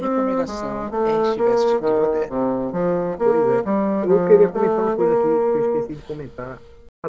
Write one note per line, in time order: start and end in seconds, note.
0.00 0.45 C4
0.46 0.90 G#3
0.90 1.35 A3
1.37 1.80 A#3
1.80 2.25 D#3
2.29 2.72 C3
2.72 3.17 F3
3.18 3.63 A#3
3.64 4.06 G3
4.06 4.51 F3
4.53 4.97 A3
4.97 5.87 A#3